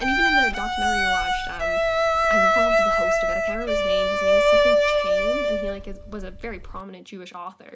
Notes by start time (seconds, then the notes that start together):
0.00 G5
0.54 F#5
1.59 E5
3.67 D5